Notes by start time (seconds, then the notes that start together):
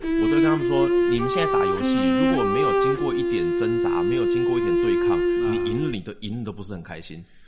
0.03 E4
0.59 F4
1.18 G4
1.78 C4
2.36 G4
2.96 F4